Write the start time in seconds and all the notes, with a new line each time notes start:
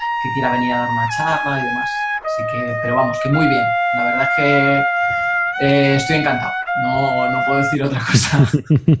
0.00 A#5
1.09 G#5
2.23 D#5
3.33 F5
5.53 F#5
6.66 F5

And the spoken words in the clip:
que quiera venir a dar una charla y demás. Así que, pero vamos, que muy bien. La verdad es que eh, estoy encantado. No, no puedo decir otra cosa.